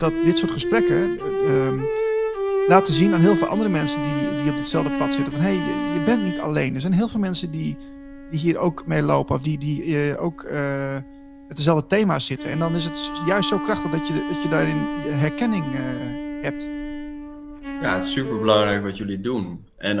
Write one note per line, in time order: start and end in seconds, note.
0.01 0.60 E4
0.60 1.19 F4
1.19 1.78 G4
1.78 2.33 A4
2.33 2.90 G4
2.90 3.49 E4
3.52 4.70 D4
4.71 5.29 C#4
5.30 6.47 D4
6.47 12.36 C#4
12.37 17.62 D4
17.62 18.21 C#4
18.24 18.82 A3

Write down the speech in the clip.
dat dit soort gesprekken laten zien aan heel veel andere mensen die, die op ditzelfde pad zitten. Van hé, hey, je, bent niet alleen. Er zijn heel veel mensen die, die hier ook mee lopen. Of die, die uh, ook uh, met dezelfde thema's zitten. En dan is het juist zo krachtig dat je, dat je daarin je herkenning uh, hebt. Ja, het is super belangrijk wat jullie doen. En